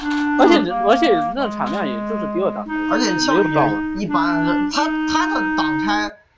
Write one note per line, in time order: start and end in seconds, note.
0.00 0.67 D4
0.67 1.34 A#3
1.35 2.65 G#3
2.65 4.00 D#4
4.07 4.72 D4
4.72 6.07 D#4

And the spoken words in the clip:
而且而且那产量也就是第二档开，而且效率。一般，他他的挡拆